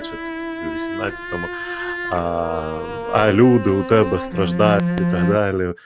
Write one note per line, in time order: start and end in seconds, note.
0.00 1.07 E4
1.09 2.16 F4
2.18 3.23 A#3
3.23 4.31 C4
4.31 5.37 F3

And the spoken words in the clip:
чи в 18-му, а, а люди у тебе страждають і так далі,